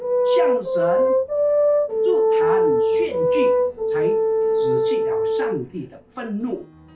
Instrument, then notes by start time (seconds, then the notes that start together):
horn
0.00 B4
0.64 C5
1.28 D5
1.89 A4
3.10 B4
3.77 A4